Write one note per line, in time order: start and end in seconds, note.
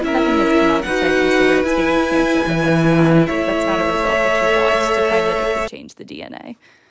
0.00 0.84 C#4
0.00 0.81 E4
0.00 0.85 A#4
0.00 0.81 E5
0.81 1.64 D#4
0.81 1.65 F#4
0.81 3.26 B4
0.81 1.62 F#5
1.64 2.45 E4
1.64 4.08 E4
1.64 3.26 G#5
2.46 3.27 E3
3.26 5.68 A3
3.26 5.68 C#5
3.26 5.68 E5
4.09 5.68 A4